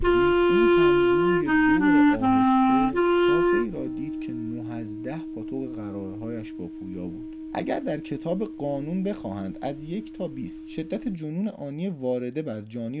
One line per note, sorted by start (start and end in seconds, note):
0.02 1.45 F4
1.45 1.79 D#4
1.79 2.16 D4
2.19 2.92 C4
2.93 3.66 F4
3.66 11.15 D#4